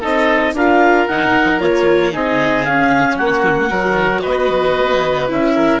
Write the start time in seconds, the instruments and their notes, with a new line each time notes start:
0.00 bassoon C4, viola D#4, oboe A4, clarinet D#5
0.53 bassoon D4, viola F4, oboe A#4, clarinet F5
1.07 viola D#4, bassoon D#4, clarinet F#5
1.59 bassoon A#3, viola F4, clarinet C#5
2.11 bassoon C4, viola D#4, oboe G#4, clarinet D#5
2.64 bassoon C#4, viola C#4, clarinet F5
3.16 bassoon A#3, oboe F#4, clarinet F#5
3.69 bassoon F#3, viola F#4, oboe A#4
4.21 bassoon B3, oboe B4, clarinet D#5
5.27 bassoon C#4, viola E4, clarinet E5
5.55 oboe A#4